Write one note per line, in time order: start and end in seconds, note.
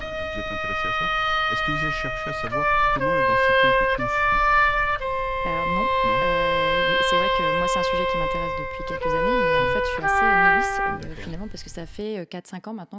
0.00 2.50 D#5
2.50 2.99 D5
2.99 3.98 C5
3.98 4.98 D5
5.00 9.00 C5
9.00 10.00 B4
10.01 11.01 G4